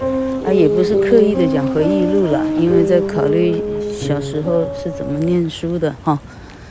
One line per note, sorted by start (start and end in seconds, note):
0.00 0.43 C4
0.43 0.88 G#3
0.92 1.33 G3
1.33 1.78 C4
1.79 2.22 D4
2.22 2.66 D#4
2.68 3.10 G3
3.10 3.99 G#3
4.01 4.43 C#3
4.43 5.32 C#4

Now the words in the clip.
啊，也不是刻意的讲回忆录了，因为在考虑小时候是怎么念书的哈。